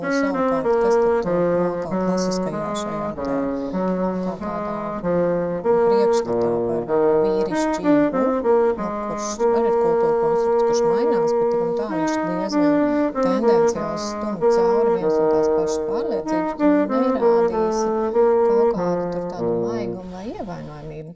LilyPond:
\new Staff \with { instrumentName = "bassoon" } { \time 4/4 \tempo 4 = 96 cis'8 c'8 ais4 f4 fis4 | gis4 cis4 fis4 gis4 | f4 ais4 ais,4 dis4 | dis'8 d'8 c'8 ais8 gis4 ais4~ |
ais2. dis'4 | d'4 c'8 ais8 gis4 ais4 | dis2 dis'8 d'8 c'8 ais8 | a4 ais4 f4 ais,4 | }